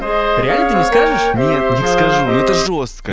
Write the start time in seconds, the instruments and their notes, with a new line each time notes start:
0.00 bassoon G#3, clarinet G#4, oboe C5, flute D#5
0.46 bassoon C#4, oboe C#5, flute F5
0.72 bassoon C4
0.89 bassoon A#3, clarinet A#4, flute G5
1.35 bassoon C4, clarinet G4, oboe C5, flute E5
1.78 bassoon F3, clarinet G#4, flute F5
2.24 bassoon C4, clarinet G4, flute D#5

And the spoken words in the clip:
Реально ты не скажешь? Нет, не скажу, но это жестко.